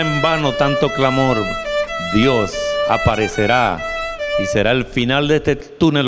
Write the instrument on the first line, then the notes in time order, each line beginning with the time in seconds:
violin
0.00 E5
0.43 D5
0.85 E5
1.64 D5
1.87 E5
2.52 D5
2.91 E5
3.13 F#5
3.20 G5
3.33 F#5
3.77 E5
4.18 D5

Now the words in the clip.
en vano tanto clamor. Dios aparecerá y será el final de este túnel